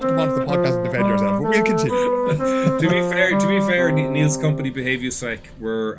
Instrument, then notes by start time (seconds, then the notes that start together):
bassoon
0.00 C4
0.47 F3
0.96 G3
1.42 A3
1.87 B3
2.38 C4
2.82 F3
3.29 G3
3.75 C3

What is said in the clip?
to come onto the podcast and defend yourself. But we'll continue. to be fair, to be fair, Neil's company BehavioSec were,